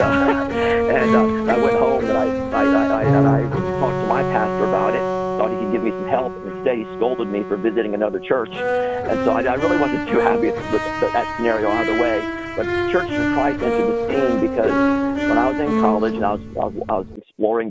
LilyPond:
\new Staff \with { instrumentName = "double bass" } { \time 4/4 \tempo 4 = 119 cis'4 ais4 a4 ais4 | c'4 cis'4 cis4 fis4~ | fis1~ | fis1~ |
fis4 b4 c'4 d'4 | ais4 dis'2 e'4~ | e'4 f'4 d'4 ais4 | c'4 cis'4 d'4 a4 | }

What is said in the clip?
uh, and uh, I went home and I, I I and I talked to my pastor about it, thought he could give me some help, and instead he scolded me for visiting another church. And so I, I really wasn't too happy with that scenario either way. But Churches of Christ entered the scene because when I was in college and I was, I was I was exploring